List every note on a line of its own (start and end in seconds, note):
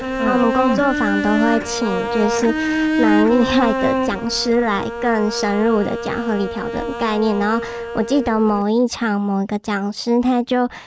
0.00 0.79 C4
0.79 1.61 D4
1.61 2.44 A#3
2.45 3.27 D#4
3.27 4.09 C4
4.12 8.62 A#3